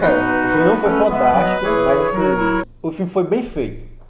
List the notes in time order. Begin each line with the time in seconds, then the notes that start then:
0.00 B2 D#4 F#4 B4
0.55 B3
0.81 A3 C#4
1.04 G#3 B3 B4 E5
1.32 F#3 D#5
1.61 E3 G#4 C#5
2.12 F#3 F#4 A#4
2.36 E4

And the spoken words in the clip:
O filme não foi fodástico, mas assim, o filme foi bem feito,